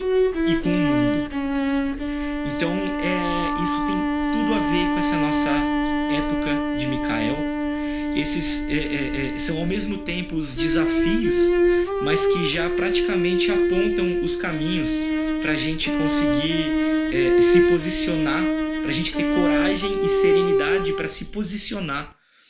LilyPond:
\new Staff \with { instrumentName = "viola" } { \time 4/4 \tempo 4 = 91 fis'8 e'8 d'4 cis'4 d'4~ | d'1~ | d'1~ | d'1 |
e'4 f'4 g'4 f'4~ | f'2 dis'2 | d'4 dis'4 f'4 dis'4~ | dis'4 d'4 g'2 | }